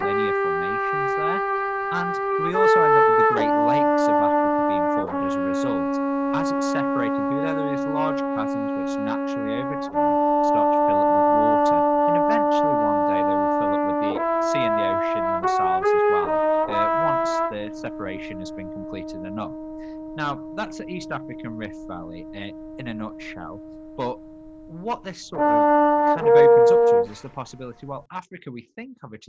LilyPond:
\new Staff \with { instrumentName = "trombone" } { \time 4/4 \tempo 4 = 71 g'2. a'4 | d'2 cis'2~ | cis'2.~ cis'8. d'16~ | d'1~ |
d'8. e'4. fis'8 gis'8 dis'8 e'16~ | e'8. dis'2.~ dis'16~ | dis'1~ | dis'2 d'4 ais4 | }